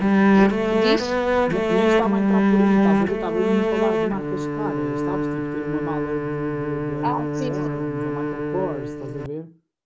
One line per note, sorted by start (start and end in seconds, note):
0.00 0.50 G3
0.50 0.99 A3
0.99 1.50 B3
1.51 2.03 A3
2.03 3.07 G3
3.07 4.11 A3
4.11 9.26 D3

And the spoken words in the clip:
diz? Nem, nem, estava a entrar por aí, estás a ver? Estava mesmo a falar de marcas caras, sabes? Tipo, ter uma mala de, de, de ah, ou Michael Kors, estás a ver?